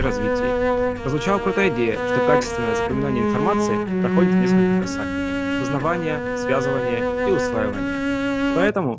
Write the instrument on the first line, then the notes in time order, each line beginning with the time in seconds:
cello
0.02 B3
0.96 A#3
1.94 B3
2.43 A#3
2.90 G#3
3.86 F#3
4.83 C#4
5.81 B3
7.74 C#4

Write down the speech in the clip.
развитии. Прозвучала крутая идея, что качественное запоминание информации проходит в несколько касаний– узнавание, связывание и усваивание. Поэтому